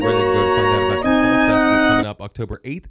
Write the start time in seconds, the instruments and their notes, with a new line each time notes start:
0.00 tuba A#3, clarinet F#4, flute C#5, violin A#5
1.01 tuba C4, clarinet D#4, flute D#5, violin G#5
1.52 violin F#5